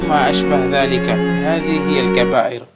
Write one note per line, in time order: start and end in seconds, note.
0.00 0.80 F#3
0.00 0.79 A#3
0.00 1.56 C#4
0.00 0.78 F#4
0.78 1.58 F3
0.78 2.34 C#4
0.78 1.57 G#4
1.58 2.34 F#3
1.58 2.34 F#4
1.58 2.34 A#4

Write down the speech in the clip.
ما أشبه ذلك. هذه هي الكبائر